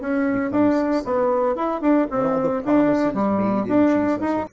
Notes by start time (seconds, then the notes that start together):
0.00 C#4
0.51 D4
1.04 B3
1.55 E4
1.81 D4
2.10 C4
2.64 D4
3.13 G3
3.67 D4
4.20 D#4